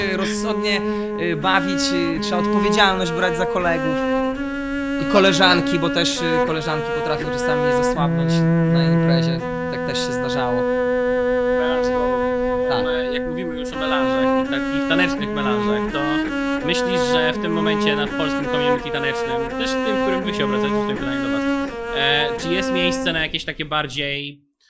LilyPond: \new Staff \with { instrumentName = "cello" } { \time 4/4 \tempo 4 = 83 gis2 cis'4 gis4 | ais4 c'4 cis'2~ | cis'8 b8 ais4 b4 e4~ | e4 b2.~ |
b2. c'4 | cis'4 gis4 dis'8 cis'8 b4 | gis4 cis'8 b8 ais4 c'4 | gis4 cis'4 ais4 c'4 | }